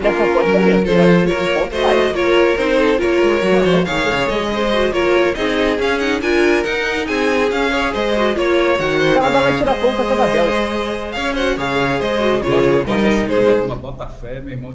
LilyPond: <<
  \new Staff \with { instrumentName = "violin" } { \time 4/4 \tempo 4 = 140 ais'2 c''4 cis''4 | dis''4 cis''4 c''4 cis''4~ | cis''4 f''4 dis''4. cis''8~ | cis''8 dis''4 f''8 fis''8 gis''4 fis''8~ |
fis''8 gis''4 f''4 dis''4 cis''8~ | cis''8 fis''4 f''4 dis''4.~ | dis''2 f''8 fis''8 f''4 | dis''4 cis''4 dis''4 c''4 | }
  \new Staff \with { instrumentName = "violin" } { \time 4/4 f'4 ais'4 a'4 ais'4 | c''4 ais'4. a'8 ais'4~ | ais'8 c''8 cis''4. c''4 ais'8~ | ais'8 gis'2 ais'4.~ |
ais'8 gis'4. cis''8 c''4 cis''8~ | cis''4 c''8 cis''4 c''4.~ | c''2 cis''8 c''8 cis''4 | c''4 gis'4 ais'4 gis'4 | }
  \new Staff \with { instrumentName = "viola" } { \time 4/4 cis'2 f'2 | fis'4 f'4 dis'4 f'4 | fis'4 gis'2 fis'8 f'8~ | f'8 dis'4 cis'8 dis'8 f'4 dis'8~ |
dis'4. cis'8 gis'4 fis'8 f'8~ | f'8 fis'4 gis'2~ gis'8~ | gis'2~ gis'8 fis'8 gis'4~ | gis'8 fis'8 f'4 dis'2 | }
  \new Staff \with { instrumentName = "cello" } { \time 4/4 ais4 fis4 f4 ais4 | a4 ais4 c'4 ais8 gis8 | fis8 f8 dis8 cis8 gis4. ais8~ | ais8 c'4 cis'4 d'4 dis'8~ |
dis'8 c'4 cis'4 gis4 ais8~ | ais8 dis4 cis4 gis4.~ | gis2 cis'4 cis4 | gis4 cis4 g4 gis4 | }
>>